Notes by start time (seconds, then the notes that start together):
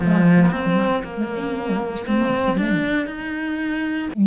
0.00 F3
0.51 C4
1.03 A#3
2.06 C4
2.57 D4
3.06 D#4